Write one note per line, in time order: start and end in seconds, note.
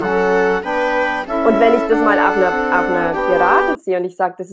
0.00 0.62 F#3
0.00 0.62 C#4
0.00 0.63 A4
0.00 0.63 F#5
0.62 1.25 B3
0.62 1.24 D4
0.62 1.25 B4
0.62 1.26 G5
1.26 1.89 C#4
1.26 1.88 E4
1.26 3.13 A4
1.26 1.89 E5
1.88 3.75 D4
1.88 2.50 D4
1.88 3.13 F#5
2.50 3.12 C4
3.13 3.75 B3
3.13 3.75 G4
3.13 3.75 G5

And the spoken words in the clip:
habe. Und wenn ich das mal auf einer, auf einer Geraden sehe und ich sage, das